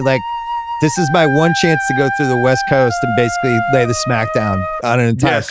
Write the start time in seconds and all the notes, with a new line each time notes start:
0.00 A#5
0.95 G5
2.89 F5
3.83 D#5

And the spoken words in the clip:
Like, this is my one chance to go through the West Coast and basically lay the smackdown on an entire yes.